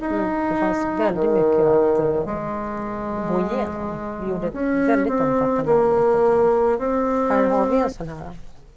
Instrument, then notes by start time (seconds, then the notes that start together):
bassoon
0.00 D#4
1.14 D#3
2.25 G#3
4.52 C#4
5.07 C4
5.65 A#3
6.78 C4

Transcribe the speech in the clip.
Mm. Det fanns väldigt mycket att eh, gå igenom. Vi gjorde ett väldigt omfattande arbete där. Här har vi en sån här.